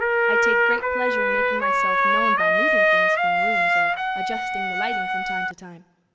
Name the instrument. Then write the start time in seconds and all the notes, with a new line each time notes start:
trumpet
0.00 A#4
0.81 B4
1.60 C#5
2.37 D#5
3.16 F5
3.96 F#5